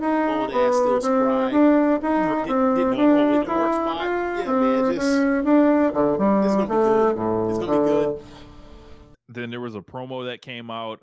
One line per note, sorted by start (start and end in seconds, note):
0.00 0.49 D#4
0.52 1.01 B3
1.01 1.50 C4
1.50 2.00 D4
2.01 2.47 D#4
2.47 2.96 C4
2.96 3.45 D4
3.47 3.96 E4
3.98 4.45 F4
4.45 4.94 C4
4.95 5.43 C#4
5.43 5.93 D4
5.93 6.17 D3
6.17 6.67 G3
6.68 7.14 A3
7.14 7.63 A2
7.65 8.14 D3